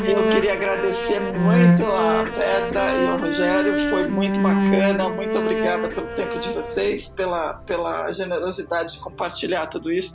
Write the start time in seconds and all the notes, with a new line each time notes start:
0.00 A3
0.43 A#3
1.34 F3
1.81 A3
2.27 A#3
2.75 C4
3.19 D4
4.08 G3
5.00 A3
5.92 A#3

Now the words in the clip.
Eu queria agradecer muito a Petra e ao Rogério, foi muito bacana. Muito obrigada pelo tempo de vocês, pela, pela generosidade de compartilhar tudo isso.